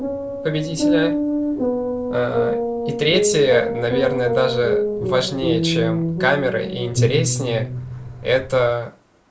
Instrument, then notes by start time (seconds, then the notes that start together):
tuba
0.00 C#4
0.79 D4
1.59 B3
2.31 A#3
3.10 G#3
3.48 A#3
3.89 B3
4.24 A#3
4.63 G#3
5.02 F#3
5.41 E3
6.16 F#3
6.95 B2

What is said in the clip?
победителя. И третье, наверное, даже важнее, чем камера и интереснее, это